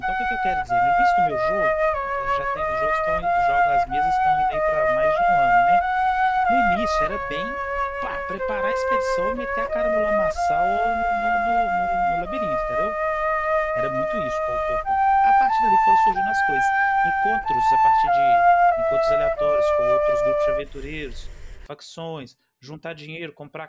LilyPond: \new Staff \with { instrumentName = "flute" } { \time 4/4 \tempo 4 = 93 fis''4 f''4 dis''4 cis''4 | dis''4 f''4 fis''4 dis''4 | f''4 fis''4 f''8 dis''8 cis''4~ | cis''4 c''4. cis''8 dis''4 |
f''2. dis''4~ | dis''2. g''4 | a''4 g''2 a''4 | f''4 e''4 d''2 | }